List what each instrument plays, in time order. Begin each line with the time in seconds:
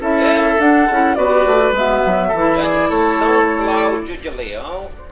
0.00 bassoon C#4, clarinet E4, oboe A4, flute E5
0.58 bassoon D4, clarinet D4, flute F#5
0.90 bassoon C#4, clarinet E4
1.15 bassoon B3, clarinet F#4, oboe B4, flute D5
1.46 bassoon A3
1.71 bassoon G#3, clarinet B3, flute E5
2.05 bassoon F#3
2.28 bassoon E3, oboe A4
2.37 clarinet E4
2.60 oboe G#4, flute D5
2.88 bassoon A3, oboe A4, flute C#5